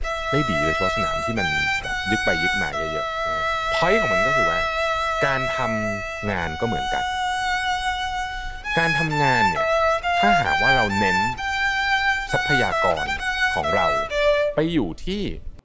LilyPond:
\new Staff \with { instrumentName = "violin" } { \time 4/4 \tempo 4 = 132 e''2. g''4 | fis''2 e''2~ | e''1~ | e''2 fis''2~ |
fis''2. gis''4 | a''4 e''4 f''4 g''4 | a''4 g''2 fis''4 | e''8 fis''16 g''16 fis''4 e''4 d''4 | }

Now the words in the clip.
ได้ดีโดยเฉพาะสนามที่มันแบบยึกไปยึกมาเยอะๆนะฮะพอยต์ของมันก็คือว่าการทำงานก็เหมือนกันการทำงานเนี่ยถ้าหากว่าเราเน้นทรัพยากรของเราไปอยู่ที่